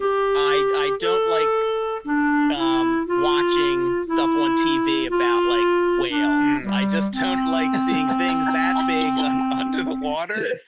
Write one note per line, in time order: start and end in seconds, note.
0.00 0.99 G4
0.99 2.01 A4
2.04 2.55 D4
2.55 3.06 E4
3.06 4.06 F4
4.06 5.08 E4
5.08 6.09 F4
6.09 6.60 D4
6.61 7.12 G3
7.12 10.16 C4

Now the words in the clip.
I I don't like um watching stuff on TV about like whales. Mm. I just don't like seeing things that big un- under the water.